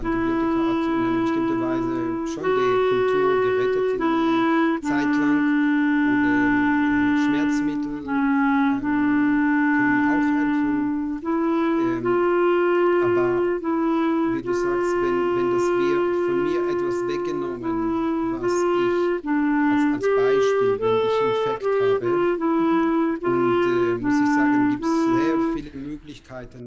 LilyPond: \new Staff \with { instrumentName = "clarinet" } { \time 4/4 \tempo 4 = 75 e'2. fis'4~ | fis'4 e'4 d'2~ | d'2 cis'4 d'4~ | d'2 e'4 f'4~ |
f'4 e'4 f'2~ | f'2 e'4 f'4 | d'4 g'4 a'4 g'8 f'8 | e'4 f'4 d'4 e'4 | }